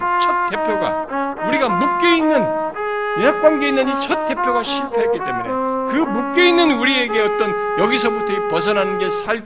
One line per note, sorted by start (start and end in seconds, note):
0.00 0.53 F4
0.53 1.08 D#4
1.09 1.36 C#4
1.37 1.64 D#4
1.68 2.19 F4
2.19 2.74 D#4
2.74 3.82 G#4
3.82 4.10 C#4
4.11 4.36 D#4
4.36 4.63 F4
4.64 4.90 C#4
4.90 5.17 A#3
5.18 5.45 F#4
5.45 6.00 C4
6.04 7.08 C#4
7.08 9.26 G#4